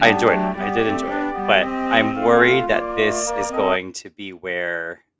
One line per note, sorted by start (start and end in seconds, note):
0.00 0.26 G3
0.00 0.25 B3
0.00 0.53 D4
0.00 0.53 G4
0.26 0.53 F#3
0.26 0.56 A3
0.53 0.79 G3
0.53 0.84 B3
0.53 2.15 G4
0.53 1.60 D5
0.79 1.06 A3
0.79 1.07 C4
1.07 1.35 B3
1.07 1.32 D4
1.32 1.63 G3
1.32 1.59 B3
1.59 2.67 C4
1.59 2.14 C4
1.59 2.14 D#5
2.14 2.68 A3
2.14 3.24 F4
2.14 2.68 F5
2.71 2.97 A#3
2.71 3.76 A#3
2.71 3.51 D5
2.97 3.23 A3
3.23 3.49 A#3
3.23 3.51 A#4
3.49 3.76 C4
3.49 3.76 A4
3.49 3.76 D#5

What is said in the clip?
I enjoyed it. I did enjoy it, but I'm worried that this is going to be where